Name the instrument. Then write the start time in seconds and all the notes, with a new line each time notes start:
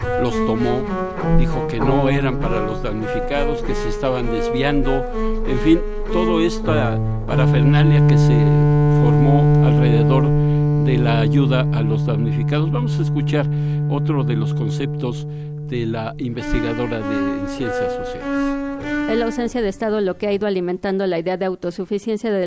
double bass
0.02 B3
0.31 A3
0.58 G#3
0.88 F#3
1.21 E3
1.50 D#3
1.83 C#3
2.41 F#3
3.02 B3
3.33 A#3
3.66 G#3
4.24 A#3
4.83 B3
5.12 A3
5.47 G#3
6.09 A3
6.66 A2
7.30 D3
16.39 D4
16.99 C#4
17.61 B3
18.20 C#4
18.82 D4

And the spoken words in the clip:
los tomó, dijo que no eran para los damnificados, que se estaban desviando, en fin, toda esta parafernalia que se formó alrededor de la ayuda a los damnificados. Vamos a escuchar otro de los conceptos de la investigadora de, en ciencias sociales. Es la ausencia de Estado lo que ha ido alimentando la idea de autosuficiencia de